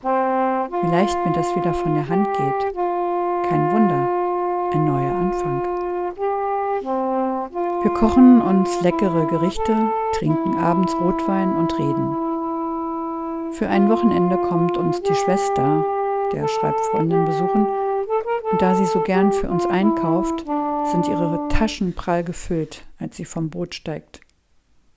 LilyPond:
\new Staff \with { instrumentName = "saxophone" } { \time 4/4 \tempo 4 = 88 c'4 f'2 g'4 | f'1~ | f'4 g'4 c'4 f'4~ | f'4 e'4 a'4 e'4~ |
e'1 | f'2 g'2 | a'4 g'4. a'16 ais'16 a'4 | g'8 f'8 e'4 d'2 | }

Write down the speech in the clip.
Wie leicht mir das wieder von der Hand geht. Kein Wunder, ein neuer Anfang. Wir kochen uns leckere Gerichte, trinken abends Rotwein und reden. Für ein Wochenende kommt uns die Schwester, der Schreibfreundin, besuchen, und da sie so gern für uns einkauft, sind ihre Taschen prall gefüllt, als sie vom Boot steigt.